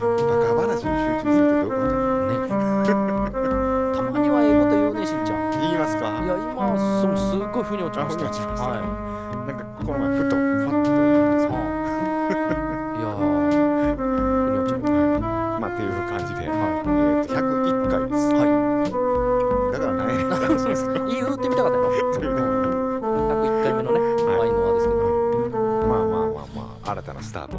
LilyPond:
\new Staff \with { instrumentName = "bassoon" } { \time 4/4 \tempo 4 = 73 ais4 dis'8 d'8 c'4 g4 | c'4 d'4 dis'2 | g4 gis2. | cis'4 d'4 dis'2 |
d'4 c'4 d'8 e'8 f'4 | dis'8 d'8 c'4 d'4 b4 | c'2 b4 c'4 | a4 ais2 a4 | }